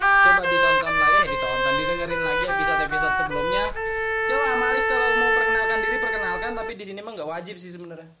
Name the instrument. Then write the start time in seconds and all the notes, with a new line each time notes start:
oboe
0.00 G4
0.42 C5
0.85 D5
1.25 C5
2.08 B4
2.47 G4
2.89 F#4
3.29 B4
3.74 A4